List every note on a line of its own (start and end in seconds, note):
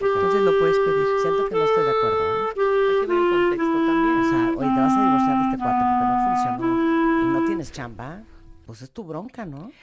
0.00 1.51 G4
1.51 2.52 A4
2.56 3.06 G4
3.06 3.55 F4
3.55 4.57 E4
4.58 5.57 C4
5.57 6.58 B3
6.58 7.60 E4